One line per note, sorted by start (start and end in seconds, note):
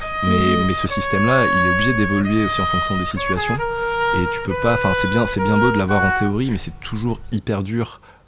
0.00 0.89 D#5
0.89 2.23 C#5
2.23 3.14 D#5
3.15 3.35 C#5
3.35 3.58 G#4
3.58 4.48 A#4
4.49 5.37 B4
5.37 5.82 A#4
5.88 6.33 F#4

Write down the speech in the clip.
Mais, mais ce système-là, il est obligé d'évoluer aussi en fonction des situations. Et tu peux pas. Enfin, c'est bien, c'est bien beau de l'avoir en théorie, mais c'est toujours hyper dur